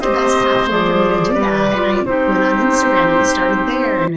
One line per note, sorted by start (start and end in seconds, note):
0.00 0.70 C4
0.00 0.68 G4
0.00 1.34 C5
0.00 0.68 D#5
0.68 1.35 F3
0.68 1.34 G#4
0.68 2.05 D5
1.34 2.03 G3
1.34 1.68 G4
1.34 2.02 B4
1.74 2.06 F4
2.05 4.08 C4
2.05 4.08 D#4
2.05 4.08 G4
2.05 4.08 C5